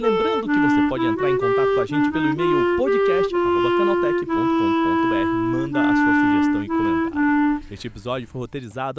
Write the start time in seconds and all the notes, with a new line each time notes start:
0.00 A4
0.44 D4
0.94 E4
1.16 F#4
1.39 G4
1.89 D4
2.10 D#4
2.36 F4
2.82 G4
3.29 F4
4.25 E4
5.69 D4
6.65 E4
7.11 D4